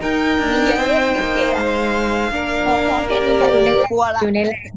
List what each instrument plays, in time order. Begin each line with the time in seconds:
0.00 cello D#4, viola D#4, violin A#4 G5
0.38 cello D4
0.76 cello C4, violin C5
1.19 cello A#3
1.53 cello G#3, violin F5
2.30 cello A#3, viola D4, violin A#4
3.09 viola G4, violin D5